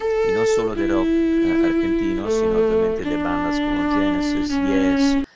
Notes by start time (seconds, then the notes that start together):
0.00 A4
0.75 E4
2.24 A3
3.04 D4
4.49 C#4